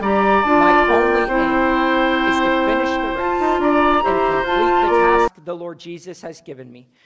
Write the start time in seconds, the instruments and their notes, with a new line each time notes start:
0.00 bassoon G3, clarinet G4, oboe D5, flute A#5
0.43 bassoon D4, clarinet F4, flute A5
0.86 bassoon A#3, flute G5
1.27 bassoon C4, clarinet E4, oboe C5
3.14 bassoon F4, clarinet F4, flute A5
3.40 bassoon D#4
3.59 bassoon D4, oboe D5, flute A#5
4.02 bassoon E4, clarinet G4, oboe C5
4.43 bassoon F4, clarinet F4, flute A5
4.86 bassoon A#3, oboe D5, flute A#5